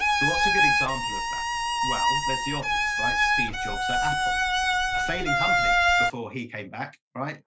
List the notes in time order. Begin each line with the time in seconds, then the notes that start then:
0.00 G#5
0.88 A#5
2.62 G#5
3.53 F#5
5.25 F5